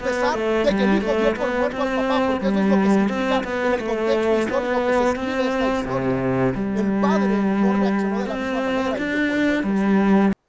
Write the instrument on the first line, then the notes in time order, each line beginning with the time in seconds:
cello
0.00 B3
0.33 A3
0.69 G3
1.01 A3
1.36 B3
1.72 C4
2.40 G3
3.09 C4
3.43 B3
3.78 A3
4.49 B3
5.15 C4
5.84 C3
6.55 G3
8.26 C4
8.97 D4
9.63 G3